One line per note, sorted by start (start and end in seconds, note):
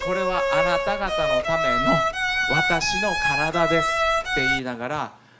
0.00 1.06 C#5
1.07 1.42 D#5
1.44 2.12 E5
2.12 2.80 F#5
2.80 3.50 G#5
3.53 4.24 E5
4.25 4.59 F#5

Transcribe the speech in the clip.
これはあなた方のための私の体ですって言いながら